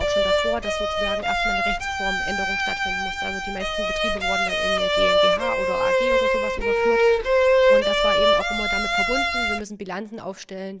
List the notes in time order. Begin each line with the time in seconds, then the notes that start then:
0.00 D5
0.62 D#5
1.22 F5
1.79 G5
3.59 D#5
4.20 F5
4.48 D#5
4.78 D5
5.38 C5
6.60 A#4
7.24 C5
7.82 D5
8.40 F5